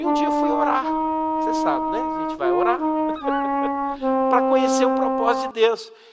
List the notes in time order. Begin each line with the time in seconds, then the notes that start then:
0.00 D4
0.79 D#4
2.38 F4
2.76 D#4
3.18 C#4
3.97 C4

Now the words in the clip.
E um dia eu fui orar. Você sabe, né? A gente vai orar para conhecer o propósito de Deus.